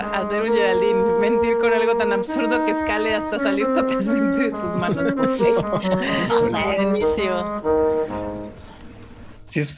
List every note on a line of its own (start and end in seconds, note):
0.00 0.45 G#3
0.45 2.24 A#3
2.27 3.35 D#4
3.35 3.57 C#4
3.59 4.03 C4
4.04 4.49 C#4
4.51 4.94 G#3
4.94 5.15 C#4
5.15 5.38 C4
5.38 5.60 A#3
5.61 5.82 G#3
5.82 6.04 F#3
6.06 6.28 G#3
6.28 6.50 A#3
6.51 6.74 G#3
6.76 6.99 G3
6.99 7.16 D#3
7.16 7.61 G#3
7.62 8.07 D#3
8.07 8.51 G#2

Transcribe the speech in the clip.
Hacer un Geraldine, mentir con algo tan absurdo que escale hasta salir totalmente de tus manos. Pues, ¿eh? Buenísimo. Sí,